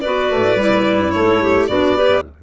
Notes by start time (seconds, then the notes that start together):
0.00 B3 F#4 B4 D5
0.30 A3
0.55 G3 E4
1.11 A3 A4 C#5
1.42 G4
1.67 B3 D4 F#4 D5
1.96 G4 B4